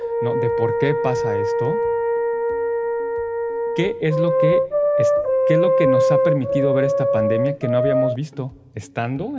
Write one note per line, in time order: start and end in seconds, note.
0.00 4.08 A#4
4.09 4.67 C5
4.71 5.24 D5
5.24 6.40 C5
6.41 7.57 C#5
7.61 8.16 D#5